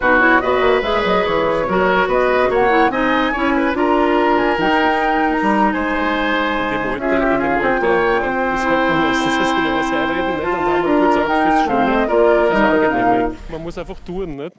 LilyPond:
<<
  \new Staff \with { instrumentName = "flute" } { \time 4/4 \tempo 4 = 144 b'8 cis''8 dis''4 e''8 dis''8 cis''4~ | cis''4 dis''4 fis''4 gis''4~ | gis''4 ais''4. gis''8 g''4~ | g''8. ais''4 gis''2~ gis''16~ |
gis''8. e''4 f''8 g''4.~ g''16~ | g''1~ | g''4 a''4 ais''4 g''4 | f''8 dis''8 d''4 dis''4 f''4 | }
  \new Staff \with { instrumentName = "oboe" } { \time 4/4 fis'4 b'2. | ais'4 b'4 cis''4 dis''4 | cis''8 b'8 ais'2.~ | ais'4.~ ais'16 c''2~ c''16~ |
c''8. gis'8 g'8 gis'4 cis''4 c''16~ | c''1~ | c''2 ais'2 | c''4 ais'2. | }
  \new Staff \with { instrumentName = "clarinet" } { \time 4/4 dis'8 e'8 fis'4 gis'2 | fis'2~ fis'8 e'8 dis'4 | e'4 f'2 dis'4~ | dis'1~ |
dis'8. f'2.~ f'16~ | f'8. e'2.~ e'16~ | e'4 f'2 dis'4 | c'4 f'4 dis'2 | }
  \new Staff \with { instrumentName = "bassoon" } { \time 4/4 b,4 b8 ais8 gis8 fis8 e4 | fis4 b4 ais4 c'4 | cis'4 d'2 dis'4~ | dis'4 g8. gis2~ gis16~ |
gis8. cis'4. c'8 ais4 c'16~ | c'1~ | c'4 f'4 d'4 dis'4 | a4 ais4 g8 dis8 ais,4 | }
>>